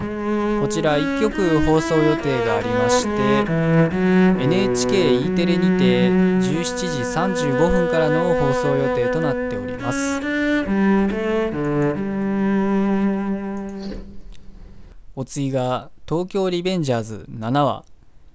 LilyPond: \new Staff \with { instrumentName = "cello" } { \time 4/4 \tempo 4 = 138 gis2 cis'4 dis'4 | e'4 ais4 b4 gis4 | e4 fis4 b,2 | fis2. b4~ |
b1~ | b2~ b8 cis'4 d'8~ | d'8 g4 a4 d4 g8~ | g1 | }